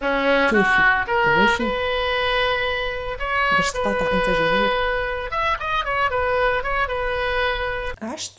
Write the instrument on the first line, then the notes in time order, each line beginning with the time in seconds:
oboe
0.01 C#4
0.52 F#4
1.07 A#4
1.58 B4
3.19 C#5
3.74 B4
5.30 E5
5.59 D#5
5.85 C#5
6.10 B4
6.63 C#5
6.88 B4